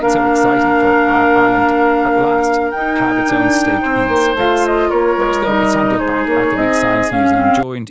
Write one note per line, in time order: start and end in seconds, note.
0.00 2.73 A#3
0.00 2.73 D4
0.00 3.81 A#4
0.00 2.71 F5
2.71 3.26 D#4
2.71 4.37 D#4
2.71 4.34 G5
3.26 3.81 D4
3.81 4.08 C4
3.81 4.89 C5
4.08 4.34 A#3
4.34 4.89 A3
4.34 5.46 F4
4.34 4.65 F5
4.66 4.90 D#5
4.89 5.17 A#3
4.89 5.98 A#4
4.89 5.44 C#5
5.17 5.44 G#3
5.44 5.99 G3
5.44 7.09 D#4
5.44 5.98 D#5
5.98 6.25 G#3
5.98 7.62 G#4
5.98 6.26 C5
6.25 6.53 A#3
6.25 6.56 C#5
6.56 7.10 C4
6.56 7.11 D#5
7.10 7.63 C#4
7.10 7.34 C#4
7.10 7.63 F5
7.34 7.61 C4